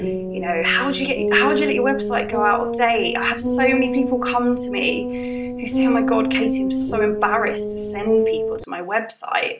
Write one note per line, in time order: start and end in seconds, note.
0.00 1.15 F#3
1.15 2.30 G#3
2.30 3.42 A#3
3.42 5.72 B3
5.72 6.87 C4
6.90 8.02 G#3
8.02 8.60 A3